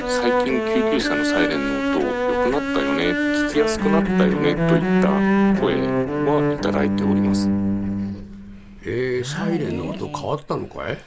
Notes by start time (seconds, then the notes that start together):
0.00 B3
0.48 A3
1.02 D4
1.51 C#4
2.01 B3
2.54 C#4
3.02 D4
3.53 A3
3.80 G3
4.06 F#3
4.33 D3
4.56 E3
4.81 F#3
5.06 G3
5.58 C3
6.07 D3
6.61 G2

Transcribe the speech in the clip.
最近救急車のサイレンの音良くなったよね、聞きやすくなったよねといった声はいただいております。えー、サイレンの音変わったのかい？